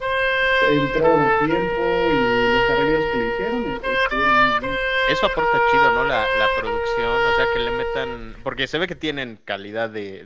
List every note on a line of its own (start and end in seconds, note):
0.00 1.03 C5
1.03 1.48 A4
1.48 3.79 A#4
3.83 4.08 C5
4.10 4.61 D5
4.62 5.37 C5
5.37 6.12 A#4
6.12 6.63 C5
6.65 8.19 A#4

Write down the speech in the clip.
Entraron a tiempo y los arreglos que le hicieron eh, estuvieron muy bien. Eso aporta chido, ¿no? La, la producción, o sea, que le metan, porque se ve que tienen calidad de,